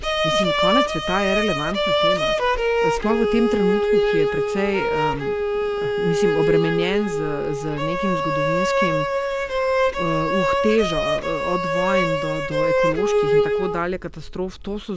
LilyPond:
\new Staff \with { instrumentName = "violin" } { \time 4/4 \tempo 4 = 139 dis''4 d''4 dis''2 | d''4 dis''8 b'8 ais'4 gis'4~ | gis'2. ais'4 | gis'1~ |
gis'2 cis''2~ | cis''2 c''4 cis''4~ | cis''4 dis''4 cis''2~ | cis''4 c''4 gis'2 | }